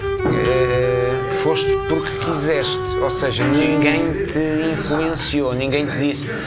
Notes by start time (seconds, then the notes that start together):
0.00 G4
0.19 F#4
0.82 G4
2.51 F#4
3.36 D4